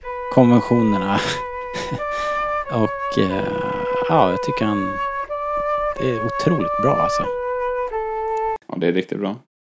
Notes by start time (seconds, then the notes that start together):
0.03 B4
1.98 D5
2.65 C#5
3.29 B4
4.60 C#5
5.28 D5
5.96 C#5
6.59 D5
7.23 B4
7.90 A4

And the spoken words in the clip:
konventionerna. och eh, ja, jag tycker han det är otroligt bra alltså. Ja, det är riktigt bra.